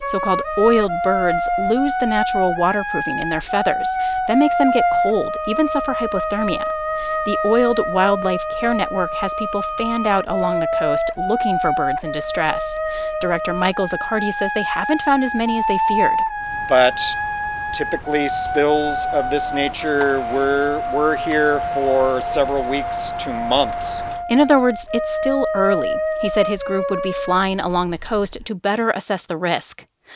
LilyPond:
\new Staff \with { instrumentName = "flute" } { \time 4/4 \tempo 4 = 70 cis''8 dis''8 f''4 fis''4 gis''4 | fis''4 f''4 dis''2~ | dis''1 | e''4 fis''4 dis''2 |
gis''2 a''4 gis''4~ | gis''4 fis''2 f''4~ | f''1~ | f''4 dis''2 cis''4 | }